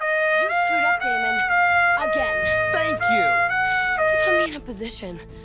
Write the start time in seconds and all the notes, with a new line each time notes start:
0.00 D#5
0.49 F5
1.00 F#5
1.49 F5
2.00 D#5
3.00 F5
3.49 F#5
3.97 D#5